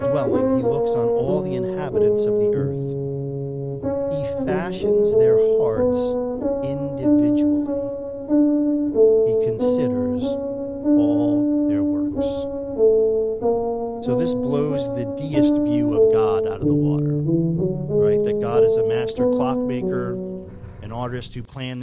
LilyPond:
\new Staff \with { instrumentName = "tuba" } { \time 4/4 \tempo 4 = 94 cis'8 c'8 ais4 fis4 gis4 | cis2 cis'4 fis8 gis8 | a4 b4 cis'4 d'4 | cis'4 d'4 a4 b4 |
cis'4 d'2 cis'4 | a4 ais4 b4 cis'4 | d'4 a4 d4 e8 fis8 | gis4 a4 b4 fis4 | }